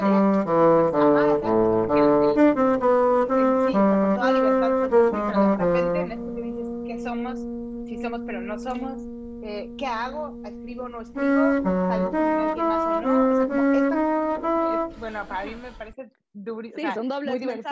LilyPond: \new Staff \with { instrumentName = "bassoon" } { \time 4/4 \tempo 4 = 129 g4 e4 d4 a,4 | d4 d'8 c'8 b4 c'4 | g4 c'4. ais8 gis8 g8 | f4 ais2.~ |
ais1~ | ais1 | cis'4 fis4 dis'4 e'4 | c'4 cis'4 dis'4 e'4 | }